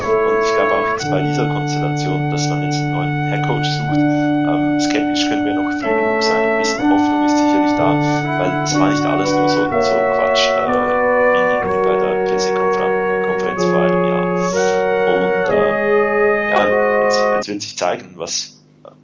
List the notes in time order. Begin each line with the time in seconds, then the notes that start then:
0.00 A3 E4 A4 C#5
0.98 D3 D4 F#5
3.88 D4
5.81 A3 C#4 E5
6.78 D4 F#5
7.78 D3
8.23 E4
8.71 D4 F#4
9.21 B4
9.70 A#3 C#5 E5
10.66 B3 B4 D5
11.61 F#3 A#4 C#5
13.55 F3 G#4 C#5
14.51 F#3 A#4 F#5
15.48 G#3 G#4 D#5
16.49 C5
16.70 F#4